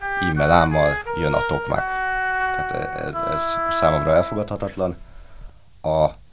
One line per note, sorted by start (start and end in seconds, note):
0.00 0.34 G4
0.35 0.69 F#4
0.70 1.04 G#4
1.05 1.74 A#4
1.74 3.12 F#4
3.12 4.50 E4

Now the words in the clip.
immel ámmal jön a tokmák. Tehát ez, ez számomra elfogadhatatlan. A